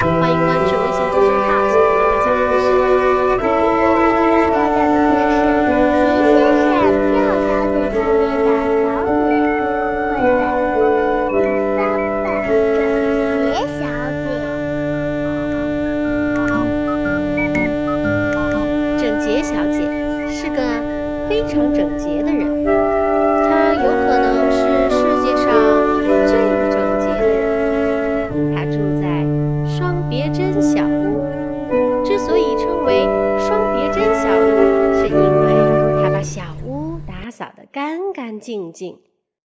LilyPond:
<<
  \new Staff \with { instrumentName = "flute" } { \time 4/4 \tempo 4 = 53 e''4 d''2 e''4 | fis''2 e''2 | fis''2 e''2 | fis''1~ |
fis''1 | e''4 fis''8 e''8 d''4 e''4~ | e''4 fis''2.~ | fis''4 e''2 d''4 | }
  \new Staff \with { instrumentName = "saxophone" } { \time 4/4 b'2. a'4~ | a'4 b'2 a'4~ | a'4 b'2 a'4~ | a'1~ |
a'1 | g'4 fis'2 b'4 | a'1 | b'2 a'8 g'8 fis'4 | }
  \new Staff \with { instrumentName = "cello" } { \time 4/4 g'2 fis'4 e'4 | d'2. cis'4 | d'2. cis'4 | d'1~ |
d'1~ | d'4 cis'4 d'2 | cis'4 d'2.~ | d'2 cis'4 a4 | }
  \new Staff \with { instrumentName = "tuba" } { \time 4/4 e8 fis8 g8 a8 b4 cis'4 | d'8 cis'8 b8 a8 g4 a4 | d'8 cis'8 b8 a8 g4 a4 | d1~ |
d2. d'4~ | d'4 ais4 b8 a8 g4 | a4 d2 d'8 cis'8 | b8 a8 g4 a4 d4 | }
>>